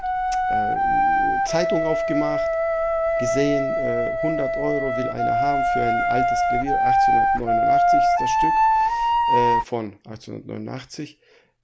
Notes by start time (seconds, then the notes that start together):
0.00 F#5
0.74 G5
1.47 E5
5.15 F5
6.64 G5
7.45 F5
8.16 A5
8.88 A#5